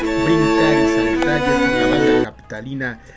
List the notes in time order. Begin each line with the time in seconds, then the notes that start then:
0.00 A3 E4 C#5 A5
1.15 B3 B4 F#5
1.45 C#4
1.71 B2 D#4
1.96 A4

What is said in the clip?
brincar y saltar. Y esta es la banda capitalina